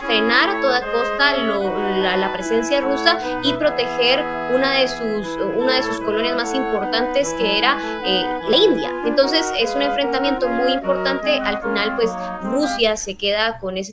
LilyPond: <<
  \new Staff \with { instrumentName = "flute" } { \time 4/4 \tempo 4 = 150 cis''2 dis''4 e''4 | fis''4 a''4 gis''4 fis''4~ | fis''8 e''2.~ e''8~ | e''4 b'4 cis''4 e''4 |
fis''2 gis''2 | fis''4 gis''2 fis''4 | f''4 fis''4 f''4 dis''4~ | dis''4 cis''2 c''8 f''8 | }
  \new Staff \with { instrumentName = "oboe" } { \time 4/4 gis'4 cis''4 c''4 cis''4 | b'2. cis''4 | b'4 gis'2.~ | gis'2 a'4 b'4 |
cis''4 b'2.~ | b'2. ais'4 | b'4 ais'4 gis'4 ais'4 | gis'8 fis'8 f'4 dis'4. g'8 | }
  \new Staff \with { instrumentName = "clarinet" } { \time 4/4 e'2 gis'2 | fis'2 e'2 | dis'4 b2.~ | b4 e'2.~ |
e'4 dis'4 e'2 | dis'4 e'4 f'4 fis'4 | gis'4 cis'8 dis'8 f'4 fis'4 | c'4 cis'8 c'8 ais4 c'4 | }
  \new Staff \with { instrumentName = "bassoon" } { \time 4/4 cis'4 a4 gis4 cis'4 | dis'2 e'4 a4 | b4 e2.~ | e2 a4 gis4 |
a4 b4 e8 fis8 gis8 a8 | b4 e4 b8 d'8 dis'4 | gis4 ais8 c'8 cis'4 fis4 | gis4 ais8 gis8 fis4 gis4 | }
>>